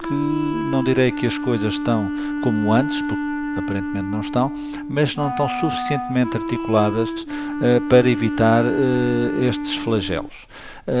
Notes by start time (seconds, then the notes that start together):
0.00 E4
1.05 D4
5.14 B3
6.20 E4
7.24 D4